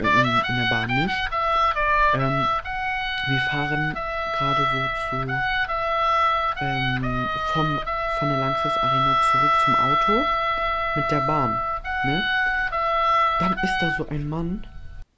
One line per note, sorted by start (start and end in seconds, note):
0.03 0.23 D5
0.23 0.43 E5
0.43 0.86 F#5
0.88 1.07 G5
1.07 1.29 F#5
1.31 1.74 E5
1.74 2.18 D5
2.18 2.62 E5
2.64 3.94 F#5
3.94 5.26 E5
5.27 5.68 F#5
5.68 6.55 E5
6.55 6.99 F#5
7.02 7.85 D#5
7.85 11.79 E5
11.83 12.71 F#5
12.71 13.56 E5
13.56 14.00 F#5